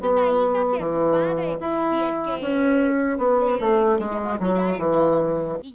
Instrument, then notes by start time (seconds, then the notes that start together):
bassoon
0.00 B3
0.78 E3
1.60 E4
2.41 C#4
3.17 B3
3.60 A3
3.98 G#3
4.39 F#3
4.77 E3